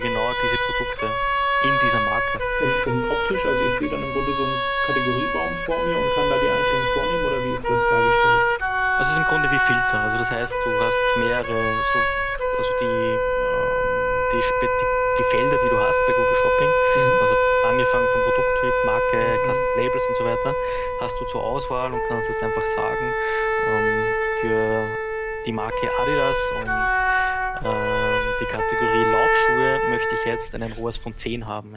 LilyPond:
\new Staff \with { instrumentName = "oboe" } { \time 4/4 \tempo 4 = 63 b'4 cis''4. b'8 ais'8 b'8 | cis''2 b'2 | ais'4 fis'2 b'4 | cis''4 b'2.~ |
b'1~ | b'2. a'4~ | a'2. b'4 | fis'4 b'4 a'2 | }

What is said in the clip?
genau diese Produkte in dieser Marke. Und, und optisch, also ich sehe dann im Grunde so einen Kategoriebaum vor mir und kann da die Einstellungen vornehmen oder wie ist das dargestellt? Also es ist im Grunde wie Filter. Also das heißt, du hast mehrere so also die, ähm, die, die die Felder, die du hast bei Google Shopping, mhm. also angefangen vom Produkttyp, Marke, mhm. Custom Labels und so weiter, hast du zur Auswahl und kannst jetzt einfach sagen, ähm, für die Marke Adidas und ähm, die Kategorie Laufschuhe möchte ich jetzt einen ROAS von 10 haben.